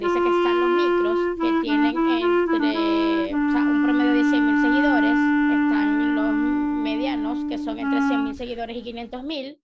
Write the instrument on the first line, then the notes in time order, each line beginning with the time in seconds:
clarinet
0.00 F4
1.36 E4
1.64 D4
1.92 E4
2.19 F4
2.46 E4
2.59 D4
2.72 E4
3.29 D4
7.78 C#4